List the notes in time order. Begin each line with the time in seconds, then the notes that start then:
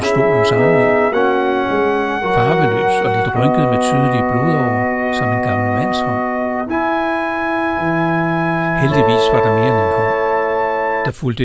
0.00 C#4 E4 G#4 E5
0.56 B3 D#4
1.10 A#3 C#4 F#4 F#5
1.68 G#3 G#4
2.21 F#3 F#4 A#4
3.32 B3 B4 D#5
6.66 E4 G#5
7.77 E3
8.87 A3 C#5 A5